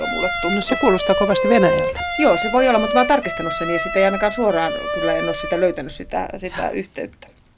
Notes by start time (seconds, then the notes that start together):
0.00 F5
0.66 E5
0.98 D5
1.30 C5
1.95 F5
2.58 D5
3.21 E5
4.49 D5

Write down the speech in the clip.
ole mulle tuttu. No se kuulostaa kovasti Venäjältä. Joo, se voi olla, mutta mä oon tarkistanut sen ja sitä ei ainakaan suoraan, kyllä en ole sitä löytänyt sitä, sitä yhteyttä.